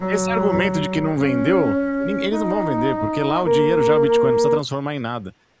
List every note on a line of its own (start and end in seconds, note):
0.00 1.15 F#3
1.15 2.31 C#4
2.31 3.44 D#4
3.44 4.59 A#3